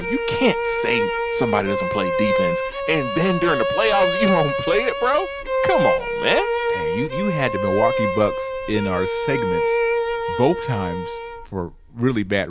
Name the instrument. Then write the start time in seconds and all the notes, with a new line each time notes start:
violin
0.00 A#4
1.65 C5
2.71 C#5
5.46 C5
5.99 A#4
7.09 C5
8.72 A#4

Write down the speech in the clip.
You can't say somebody doesn't play defense and then during the playoffs you don't play it, bro. Come on, man. Damn, you you had the Milwaukee Bucks in our segments both times for really bad.